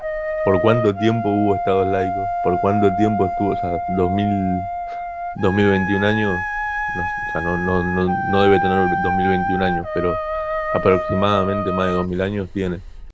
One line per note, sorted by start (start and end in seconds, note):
0.00 0.89 D#5
0.89 5.36 F5
5.36 8.05 G#5
8.06 9.83 G5
9.83 12.07 D#5